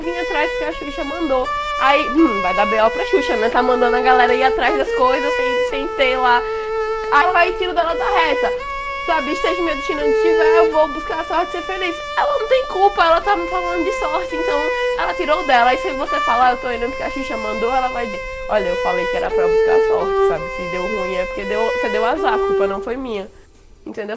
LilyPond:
\new Staff \with { instrumentName = "viola" } { \time 4/4 \tempo 4 = 84 b'4 cis''4 d''4 cis''4 | b'4 a'4. gis'16 ais'16 b'4 | a'2. b'4 | cis''2 a'4 d''4~ |
d''2~ d''8 c''4. | b'4 c''4. d''8 c''4~ | c''2 b'4 a'4 | g'8 c''4. b'4 g'4 | }